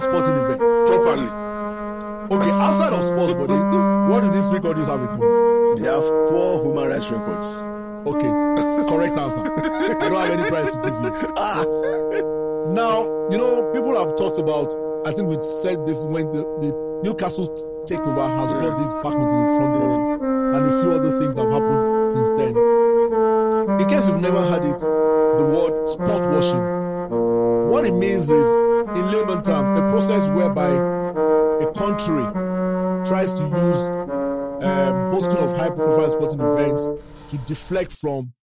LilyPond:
\new Staff \with { instrumentName = "bassoon" } { \time 4/4 \tempo 4 = 52 c'8 ais8 gis4 g8 f8 g4 | gis8 ais8 dis4 gis4 d'4 | dis'2 dis2~ | dis2.~ dis8 dis'8~ |
dis'8 d'4 c'4 a4 ais8 | a8 g8 f8 dis4 f4 ais,8~ | ais,8 ais8 gis8 g4 f8 dis8 gis8 | fis4 f8 cis8 fis8 f8 dis8 d8 | }